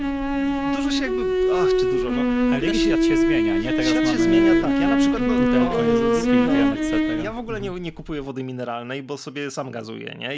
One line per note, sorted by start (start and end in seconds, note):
0.00 1.03 C#4
1.05 2.08 F#4
2.08 2.59 B3
2.61 3.64 E4
3.64 4.16 D#4
4.16 4.64 E4
4.64 5.15 C#4
5.17 5.69 B3
5.72 6.24 A#3
6.24 6.47 B3
6.47 6.73 C#4
6.74 7.26 D#4